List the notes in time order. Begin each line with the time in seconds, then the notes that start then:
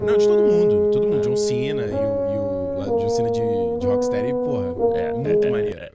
0.00 G#3
1.90 C#4
2.86 A#3
3.80 B3
4.79 A#3
5.23 G#3